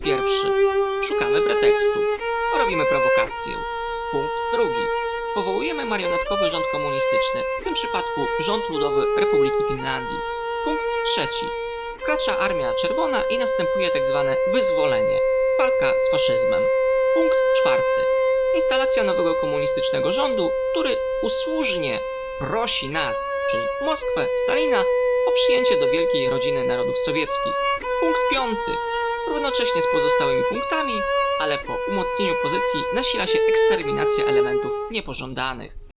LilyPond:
\new Staff \with { instrumentName = "violin" } { \time 4/4 \tempo 4 = 55 g'4 gis'4 ais'8 c''8 ais'4~ | ais'4. c''16 d''16 c''4 ais'4 | gis'4 ais'2 c''4~ | c''1~ |
c''1~ | c''4 cis''4 b'2~ | b'4 cis''8 b'8 ais'4 b'4 | cis''4 b'4. a'8 gis'4 | }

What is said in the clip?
pierwszy. Szukamy pretekstu. Robimy prowokację. Punkt drugi. Powołujemy marionetkowy rząd komunistyczny, w tym przypadku rząd ludowy Republiki Finlandii. Punkt trzeci. Wkracza Armia Czerwona i następuje tzw. Tak wyzwolenie. Walka z faszyzmem. Punkt czwarty. Instalacja nowego komunistycznego rządu, który usłużnie prosi nas, czyli Moskwę, Stalina, o przyjęcie do wielkiej rodziny narodów sowieckich. Punkt piąty. Równocześnie z pozostałymi punktami, ale po umocnieniu pozycji nasila się eksterminacja elementów niepożądanych.